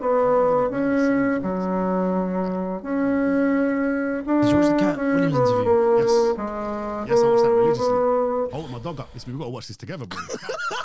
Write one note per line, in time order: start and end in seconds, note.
0.00 0.70 B3
0.70 1.40 C#4
1.42 2.82 F#3
2.82 4.23 C#4
4.26 4.95 D4
4.95 5.30 C#4
5.31 5.63 B3
5.63 6.34 A#3
6.36 7.07 G#3
7.08 7.76 A#3
7.76 8.46 B3